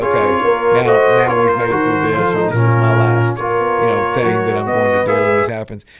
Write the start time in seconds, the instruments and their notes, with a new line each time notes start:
0.00 tuba C#4, trombone F4, horn G#4, trumpet C#5
0.20 tuba C4
0.43 tuba A#3, horn A#4
0.82 tuba A3, trombone F#4, horn C5, trumpet D#5
1.26 tuba A#3, trombone F4, horn A#4, trumpet C#5
1.48 trumpet C5
1.69 tuba D#3, trombone F#4
2.13 tuba F3, trombone F4, horn A4
2.34 trombone D#4
2.50 tuba A#2, trombone C#4, horn F4, trumpet A#4
3.35 tuba A#3, trombone F4, horn A#4, trumpet C#5
3.59 tuba B3
3.78 tuba A#3
4.22 tuba F#3, trombone F#4
4.65 tuba B3, horn B4, trumpet D#5
5.07 tuba A#3, trombone G#4, trumpet E5
5.26 tuba G#3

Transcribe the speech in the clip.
okay, now now we've made it through this, or this is my last you know, thing that I'm going to do and this happens.